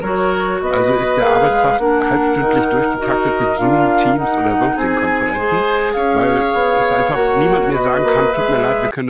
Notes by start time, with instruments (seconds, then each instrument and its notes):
0.00 bassoon F#3, clarinet F#4, oboe A#4, flute C#5
0.61 bassoon B3, oboe B4, flute D#5
1.19 bassoon A#3, clarinet G#4, flute F5
1.49 bassoon G#3
1.78 bassoon A#3, clarinet D4, oboe A#4, flute F#5
2.38 bassoon D#3, clarinet D#4
2.97 bassoon D#4, clarinet F#4, flute D#5
3.56 bassoon D4, clarinet F4, flute F5
4.16 bassoon D#4, clarinet D#4, flute F#5
4.75 bassoon C4, oboe G#4, flute G#5
5.32 bassoon G#3, clarinet G#4, oboe C5
5.93 bassoon C#4, oboe C#5, flute F5
6.53 bassoon B3
7.12 bassoon A#3, clarinet F#4, flute F#5
7.71 bassoon B3, oboe B4, flute D#5
8.03 bassoon A#3
8.33 bassoon G#3, clarinet G#4, flute E5